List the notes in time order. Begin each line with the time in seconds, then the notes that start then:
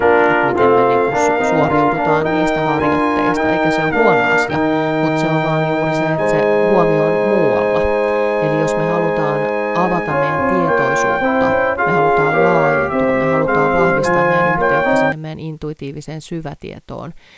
0.00 A#3 D4 F4 A#4
0.56 A3 C4 F5
1.10 A#3 D4 A#4
1.38 C4 D#4
1.69 D4 F4
1.95 A#3 D4
2.21 D#4 G5
2.79 D4 F4 G#5
3.34 D#4 G5
3.91 A#3 D4 F5
4.48 D#3 D#4 G5
6.17 G#3 C5 G#5
10.07 C#4 F4 C#5
10.38 C4
10.66 A#3 G5
11.20 C4 E4 C5
11.48 C#4
11.77 F4 G#4 F5
12.32 A#3 G4 C#5
12.89 C4 C5 E5
13.46 G#3 C4 F5
13.75 G3
14.02 F3 F4 G#5
14.57 A#3 C#5 G5
14.84 C4 D#4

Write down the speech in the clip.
että miten me niin kuin suoriudutaan niistä harjoitteista, eikä se ole huono asia, mutta se on vaan juuri se, että se huomio on muualla. Eli jos me halutaan avata meidän tietoisuutta, me halutaan laajentua, me halutaan vahvistaa meidän yhteyttä sinne meidän intuitiiviseen syvätietoon,